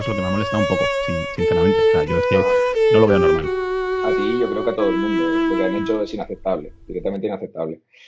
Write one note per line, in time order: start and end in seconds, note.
0.00 1.36 C#5
1.38 2.06 A4
2.06 2.73 B4
2.73 3.07 A4
3.08 3.42 G4
3.42 4.77 F#4
4.77 6.13 E4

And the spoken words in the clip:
es lo que me molesta un poco, sinceramente. O sea, yo es que ah. no lo veo normal a ti yo creo que a todo el mundo. ¿eh? Lo que han hecho es inaceptable, directamente inaceptable.